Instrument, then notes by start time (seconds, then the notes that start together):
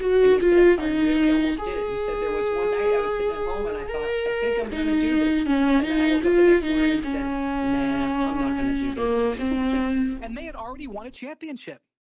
viola
0.00 F#4
0.40 F4
0.78 D#4
1.58 G#4
3.88 A#4
4.71 D#4
5.46 C#4
5.82 D#4
6.23 F4
6.62 D#4
7.03 C#4
8.96 A#3
9.39 C4